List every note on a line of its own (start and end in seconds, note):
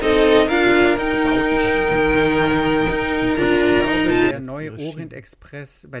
0.00 0.48 C4
0.00 0.48 D#4
0.00 0.46 A4
0.00 0.48 D#5
0.46 0.97 D4
0.46 0.97 F4
0.46 4.30 A#4
0.46 0.96 F5
0.97 1.91 D#4
0.97 3.37 D#4
0.97 3.35 G5
1.91 2.87 D#3
2.89 3.37 D#4
3.35 3.85 D4
3.35 3.85 F4
3.35 4.07 A#5
3.85 4.07 D#4
3.85 4.31 D#4
4.07 4.31 F4
4.07 4.31 A5